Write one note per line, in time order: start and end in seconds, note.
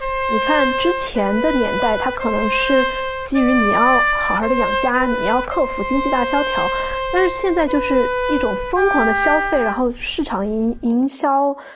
0.00 1.09 C5
1.15 2.19 B4
2.19 3.28 C5
3.34 4.41 D5
4.41 4.92 C5
4.92 5.47 B4
5.50 7.66 C5
7.66 8.74 B4
8.74 9.83 G4